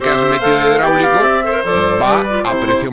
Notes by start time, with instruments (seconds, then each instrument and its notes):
0.00 bassoon C4, clarinet G4, oboe C5, flute E5
0.40 bassoon A3, clarinet A4, flute F5
0.82 bassoon B3, clarinet G4, oboe D5, flute G5
1.02 flute F5
1.20 bassoon C4, flute E5
1.43 clarinet A4, oboe C5
1.52 clarinet A#4
1.64 bassoon F3, clarinet A4, flute D5
2.03 bassoon G3, clarinet G4, oboe B4
2.29 clarinet F4
2.43 bassoon C3, clarinet E4, oboe C5, flute C5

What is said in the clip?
que has metido de hidráulico va a precio